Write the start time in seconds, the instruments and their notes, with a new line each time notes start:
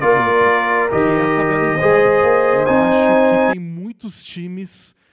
0.00 tuba A#3, trombone F4, horn A#4, trumpet D5
0.90 tuba D#3, trombone G4, trumpet D#5
1.78 tuba G#3, trombone G#4, horn C5
2.22 tuba A#3
2.66 tuba C4, trombone D#4, trumpet G#5